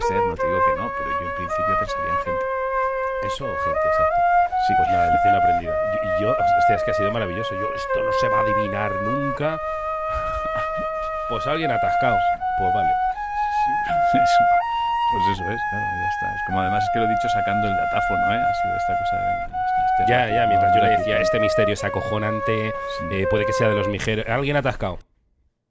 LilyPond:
\new Staff \with { instrumentName = "flute" } { \time 4/4 \tempo 4 = 80 ais'8 c''8 cis''4 dis''8 cis''8 c''4~ | c''8 cis''8 dis''8 f''8 fis''8 f''4 dis''8~ | dis''8 f''8 dis''8 cis''4 c''4 cis''8~ | cis''8 dis''2. f''8~ |
f''8 fis''4 gis''4 f''4 ais''8~ | ais''8 gis''4. fis''8 f''4.~ | f''2 fis''4 f''4 | dis''4 cis''2 c''4 | }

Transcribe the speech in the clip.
ser, no te digo que no, pero yo en principio pensaría en gente. Eso, gente, exacto. Sí. Pues nada, lección aprendida. Yo- Y yo, hostia, es que ha sido maravilloso. Yo, esto no se va a adivinar nunca. Pues alguien atascado. Pues vale. Sí, eso. Pues eso es, claro, ya está. Es como además es que lo he dicho sacando el datáfono, ¿eh? Ha sido esta cosa de venga. este- Ya, ya, mientras yo le decía, este misterio es acojonante, Sí. eh, puede que sea de los mijeros. ¿Alguien atascado?